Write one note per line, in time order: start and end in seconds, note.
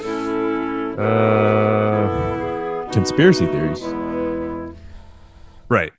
0.00 0.95 A2
0.00 0.96 C#4
0.00 0.94 A4
0.06 0.97 E4
0.96 1.90 D#3
0.96 3.30 B3
0.96 1.91 F#4
0.96 1.91 B4
1.90 2.84 E3
1.90 2.84 E4
1.90 2.38 A4
2.38 2.85 G#4
2.85 3.79 B2
2.85 3.79 D#4
2.85 3.80 F#4
3.32 3.77 A3
3.77 4.73 E2
3.77 4.71 G#3
3.77 4.73 B3
3.77 4.73 E4